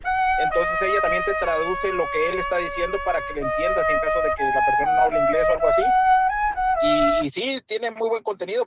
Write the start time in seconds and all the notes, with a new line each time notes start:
0.04 F#5
0.50 D#5
1.43 C#5
3.39 D#5
4.37 G#5
4.84 F#5
5.10 E5
5.33 D#5
5.59 E5
5.80 F#5
6.29 G#5
6.55 F#5
6.75 E5